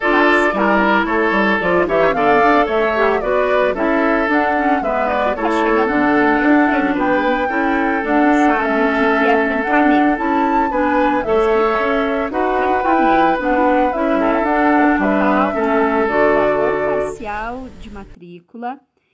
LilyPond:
<<
  \new Staff \with { instrumentName = "flute" } { \time 4/4 \tempo 4 = 112 d''2 cis''4 d''8 e''8 | f''4 e''4 d''4 e''4 | fis''4 e''8 d''8 cis''4 fis''4~ | fis''4 g''2 fis''4 |
e''2 fis''4 a''4 | gis''4 e''2 fis''4 | g''4 fis''4 e''4 fis''4 | e''2 d''2 | }
  \new Staff \with { instrumentName = "oboe" } { \time 4/4 a'4 ais'4 a'4. cis''8 | d''4 cis''4 b'4 a'4~ | a'4 b'4 a'2~ | a'4 b'4 a'2~ |
a'1 | b'4 cis''2 b'4~ | b'2~ b'8 a'4. | b'4 a'2. | }
  \new Staff \with { instrumentName = "clarinet" } { \time 4/4 f'4 e'2 f'8 g'8 | a'4. g'8 fis'4 e'4 | d'8 cis'8 b4 e'4 d'4~ | d'2 e'4 d'4 |
cis'2 d'4 e'4 | d'4 a'2 fis'4 | e'4 d'4 e'4 d'4~ | d'4 cis'4 fis'2 | }
  \new Staff \with { instrumentName = "bassoon" } { \time 4/4 d'4 g4 a8 g8 f8 e8 | d8 d'8 a4 b4 cis'4 | d'4 gis4 a4 d4 | d'8 cis'8 b4 cis'4 d'4 |
a2 d'4 cis'4 | b4 a4 cis'4 dis'4 | e'4 b4 cis'4 d'4 | g4 a4 d2 | }
>>